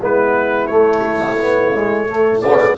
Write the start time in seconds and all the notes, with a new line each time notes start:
0.00 G#3 B3 E4 B4
0.67 A3 C#5
1.39 B3
1.73 G#3
2.08 A3 A4
2.41 B3 G#4 D5